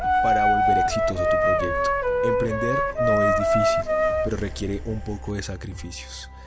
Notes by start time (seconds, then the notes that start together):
0.00 F#5
0.90 E5
1.15 D#5
1.59 C#5
2.02 B4
2.48 C#5
2.94 D#5
3.39 E5
3.85 D#5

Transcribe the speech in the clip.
para volver exitoso tu proyecto. Emprender no es difícil, pero requiere un poco de sacrificios.